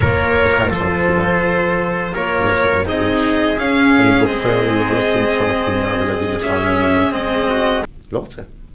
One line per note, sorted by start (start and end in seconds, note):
0.00 0.70 A#3
0.00 2.85 F4
0.00 0.70 A#4
0.00 0.71 C#5
0.70 2.13 F3
0.70 2.13 A4
0.70 2.14 C5
2.13 2.85 A#3
2.13 2.85 A#4
2.13 2.85 C#5
2.85 3.57 C4
2.85 3.56 D#4
2.85 7.49 G#4
2.85 3.58 D#5
3.58 4.26 C#4
3.58 4.29 C#4
3.58 4.25 F5
4.25 6.43 G#3
4.25 6.40 C4
4.25 6.40 D#5
6.42 7.11 C#4
6.42 7.14 C#4
6.42 7.12 E5
7.11 7.85 G#3
7.11 7.82 C4
7.11 7.84 D#5
7.49 7.84 F#4